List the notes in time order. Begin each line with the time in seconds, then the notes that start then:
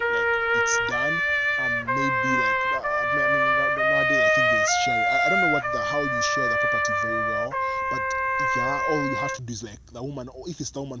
0.00 A#4
0.90 D5
1.87 C5
2.83 D5
3.77 D#5
4.67 F5
5.62 D5
7.51 C5